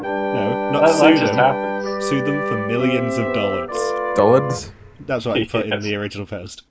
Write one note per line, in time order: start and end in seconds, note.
0.00 2.76 G3
0.00 1.83 D4
0.00 2.77 B4
0.00 1.85 G5
1.83 3.67 G4
1.83 2.77 D5
2.76 3.22 C4
2.76 3.69 C5
2.76 3.67 E5
3.25 3.71 B3
3.67 4.15 A3
3.67 4.62 F4
3.67 4.62 B4
3.67 4.60 D5
4.15 4.61 G#3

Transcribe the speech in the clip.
No, not that sue just them. happens. Sue them for millions of dollars. Dollars. That's what he put in the original post.